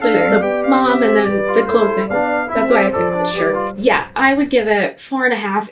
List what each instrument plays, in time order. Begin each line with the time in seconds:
0.00 tuba D4, trombone A4, horn D5, trumpet F5
0.21 tuba C4
0.40 tuba B3, trombone G4, trumpet G5
0.63 trumpet F5
0.85 tuba C4, horn C5, trumpet E5
1.23 tuba G3, horn B4, trumpet D5
1.48 trombone F4
1.65 tuba A3, trombone E4, horn A4, trumpet C5
2.06 tuba B3, horn D5, trumpet F5
2.12 trombone D4
2.47 trombone E4, horn C5, trumpet E5
2.54 tuba C4
2.70 trombone G4
2.92 tuba F3, trombone A4, trumpet D5
3.13 trombone D4
3.33 tuba G3, trombone G4, horn B4
3.53 trombone F4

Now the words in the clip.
The, sure. the mom and then the closing. That's why I picked soup. sure. Yeah, I would give it four and a half.